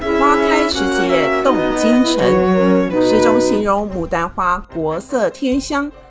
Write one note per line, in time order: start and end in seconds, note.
0.00 0.72 C#4
0.00 0.72 E4
0.00 0.72 G#4
0.00 0.72 E5
0.72 1.43 A#3
0.72 1.44 C#4
0.72 1.78 F#4
0.72 1.08 F#5
1.08 1.44 E5
1.43 2.16 B3
1.43 1.98 D#4
1.43 2.16 D#5
1.78 2.50 B4
2.00 2.18 E4
2.19 2.89 F#3
2.19 2.56 F#4
2.19 2.90 C#5
2.53 2.92 C#4
2.53 2.89 A#4
2.89 3.61 B2
2.89 3.64 D#4
2.89 3.64 F#4
2.89 3.62 B4